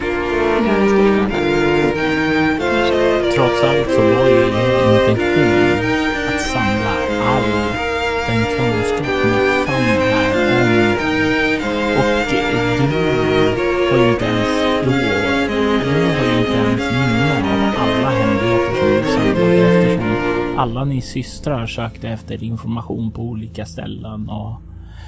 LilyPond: <<
  \new Staff \with { instrumentName = "violin" } { \time 4/4 \tempo 4 = 93 ais'2 f''4 g''4 | f''8 dis''8 d''4 c''4 dis''4 | f''4 g''2 f''4~ | f''2 g''4 gis''8 g''8 |
f''4 g''4 f''2 | dis''4 cis''4 dis''4 f''4 | dis''2 f''4 dis''4 | cis''4 c''8 cis''16 dis''16 c''4 ais'4 | }
  \new Staff \with { instrumentName = "violin" } { \time 4/4 f'4 g'4 ais'2 | c''4 ais'4 g'4 c''4 | ais'2 c''2 | ais'4. gis'8 g'4 c''4~ |
c''8 ais'4. c''4 ais'4~ | ais'2 gis'2~ | gis'2. ais'8 c''8~ | c''8 ais'4 a'16 g'16 a'4 f'4 | }
  \new Staff \with { instrumentName = "viola" } { \time 4/4 d'4. dis'8 f'4 dis'4 | f'2 e'8 f'8 g'4 | f'4 dis'2.~ | dis'4 d'2 dis'4 |
f'4 dis'2 d'4 | fis'4 f'4 dis'4 cis'4 | c'8 cis'8 dis'8 c'8 cis'4. c'8 | cis'8 f'8 fis'8 c'8 f'8 dis'8 d'4 | }
  \new Staff \with { instrumentName = "cello" } { \time 4/4 ais8 a8 g4 d4 dis4 | a4 ais4 c'2 | d'4 dis'8 d'8 c'8 ais8 gis4 | ais2 b4 c'4 |
d'4 dis'4 gis4 ais4 | dis4 ais4 c'4 cis'4 | gis8 ais8 c'8 gis8 cis'8 ais8 g8 a8 | ais4 dis4 f4 ais,4 | }
>>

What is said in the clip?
göra stor skada, tänker jag. Kanske. Trots allt så var ju er intention att samla all den kunskap ni fann här Mm. om den. Och eh, du har ju inte ens jo, du har ju inte ens minne av alla hemligheter som ni samlade eftersom alla ni systrar sökte efter information på olika ställen och